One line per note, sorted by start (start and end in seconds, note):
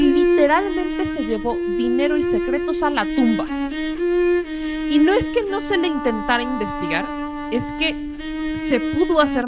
0.00 0.47 F4
0.49 1.48 D#4
1.50 2.96 F4
2.96 3.46 D#4
3.48 3.71 C#4
3.71 3.96 D#4
3.97 4.44 F4
4.44 5.43 D#4
5.48 8.18 D4
8.18 9.18 D#4
9.19 9.43 C#4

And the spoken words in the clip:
literalmente se llevó dinero y secretos a la tumba. Y no es que no se le intentara investigar, es que se pudo hacer